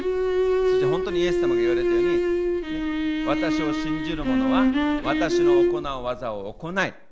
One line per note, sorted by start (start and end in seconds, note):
0.00 1.05 F#4
1.09 2.62 F4
2.62 4.20 D#4
4.24 4.73 C4
4.73 4.99 D4
5.05 5.29 D#4
5.29 5.81 F4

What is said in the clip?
そして本当にイエス様が言われたように、ね、私を信じる者は私の行う技を行い